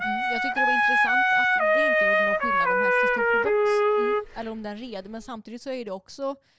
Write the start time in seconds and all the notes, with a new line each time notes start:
0.00 F#5
0.55 G#5
1.07 F#5
1.59 D#5
2.40 C#5
2.65 B4
3.18 A#4
3.45 G#4